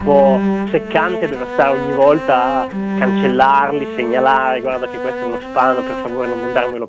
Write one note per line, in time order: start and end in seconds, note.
0.00 0.67 G3
0.67 1.34 A3
1.34 2.01 B3
2.02 2.70 C4
2.72 3.35 G3
3.35 4.69 A3
4.75 5.42 B3
5.42 6.08 C4
6.08 6.74 B3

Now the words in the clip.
po' seccante dover stare ogni volta a cancellarli, segnalare, guarda che questo è uno spam, per favore non mandarmelo